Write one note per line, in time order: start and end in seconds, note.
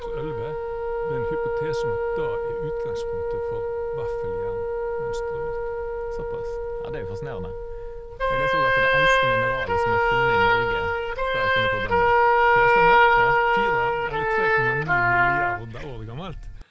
0.00 8.15 A#4
8.19 9.67 C5
9.67 11.15 A#4
11.16 11.89 C5
11.89 14.11 A#4
14.11 14.85 A4
14.86 15.60 F4